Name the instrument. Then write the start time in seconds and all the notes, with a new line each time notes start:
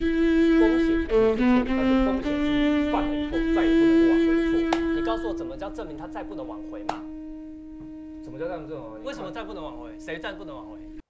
viola
0.00 E4
1.10 A3
1.37 B3
1.66 C4
2.23 D4
3.32 E4
5.50 D#4